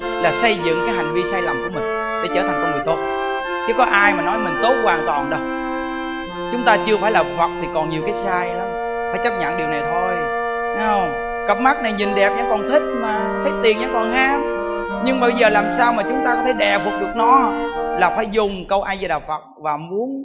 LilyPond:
<<
  \new Staff \with { instrumentName = "flute" } { \time 4/4 \tempo 4 = 105 f''4 d''2 e''4 | f''4 g''4 a''2 | g''2. a''4~ | a''2 f''2~ |
f''1~ | f''4 g''4 dis''2~ | dis''4 d''4 dis''4 f''4 | g''4 f''2 g''4 | }
  \new Staff \with { instrumentName = "oboe" } { \time 4/4 c''4 ais'4 d''4 cis''4 | d''4 c''2 d''4~ | d''4 c''2.~ | c''2 d''2~ |
d''1~ | d''2~ d''8 c''8 ais'4 | c''4 ais'2 gis'4 | g'4 c''4 ais'2 | }
  \new Staff \with { instrumentName = "clarinet" } { \time 4/4 f'2. a'4~ | a'4 g'4 f'2~ | f'4 e'2 f'4~ | f'2. ais'4~ |
ais'1~ | ais'4 g'2. | f'2 ais8 c'8 d'4 | dis'2 d'4 ais4 | }
  \new Staff \with { instrumentName = "bassoon" } { \time 4/4 a4 ais2 a4 | d'4 e'4 f'8 e'8 d'8 c'8 | ais4 c'2 f4~ | f2 ais2~ |
ais1~ | ais4 b4 c'4 g4 | a4 ais8 gis8 g4 f4 | dis4 gis4 ais4 dis4 | }
>>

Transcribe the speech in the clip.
là xây dựng cái hành vi sai lầm của mình để trở thành con người tốt chứ có ai mà nói mình tốt hoàn toàn đâu. Chúng ta chưa phải là phật thì còn nhiều cái sai lắm. Phải chấp nhận điều này thôi, thấy không? Cặp mắt này nhìn đẹp vẫn còn thích mà, thấy tiền vẫn còn ham. Nhưng bây giờ làm sao mà chúng ta có thể đè phục được nó? Là phải dùng câu ai về đà phật và muốn